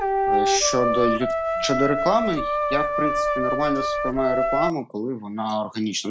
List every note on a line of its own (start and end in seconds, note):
0.00 0.59 G4
0.60 1.18 D5
1.19 2.36 E5
2.36 4.12 D5
4.15 4.70 E5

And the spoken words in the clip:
щодо щодо реклами, я в принципі нормально сприймаю рекламу, коли вона органічна.